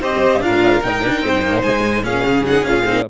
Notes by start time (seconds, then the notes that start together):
0.00 C4 G4 C5 D#5
0.40 D4 F4 A#4 F5
0.82 D#4 G5
1.03 D4
1.21 C4 C5
1.42 A#3
1.62 G#3 G#5
2.03 C#4 G#4 F5
2.25 C#3
2.45 D#4 F#5
2.62 C#4 F4 F5
2.85 C4 D#4